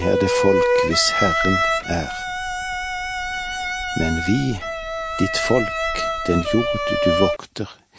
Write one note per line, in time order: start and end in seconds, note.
0.00 0.90 B4
0.90 1.82 E5
1.83 4.59 F#5
4.60 6.44 E5
6.44 7.36 D5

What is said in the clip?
er det folk hvis Herren er men vi, ditt folk, den jord du vokter,